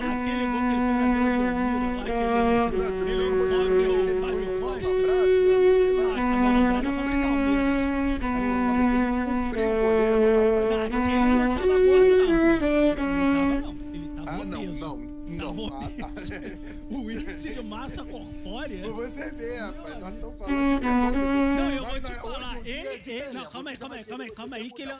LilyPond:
\new Staff \with { instrumentName = "viola" } { \time 4/4 \tempo 4 = 88 b2. ais4 | fis2. fis'4~ | fis'4 b4 cis'2 | b2 a2 |
b4 fis'4 e'8 d'8 cis'4 | d'1~ | d'1~ | d'2 cis'8 b8 cis'4 | }